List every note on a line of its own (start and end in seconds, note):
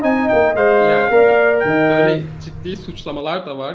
0.00 0.29 C4
0.00 0.54 D#4
0.00 1.07 D#5
0.00 0.28 G#5
0.28 0.55 A#3
0.28 0.55 G5
0.55 1.09 G#3
0.55 1.10 C5
0.55 1.59 F5
1.09 1.63 A#3
1.09 2.18 A#4
1.09 1.66 D5
1.59 2.18 D#3
1.59 2.13 G5
1.67 2.21 D#5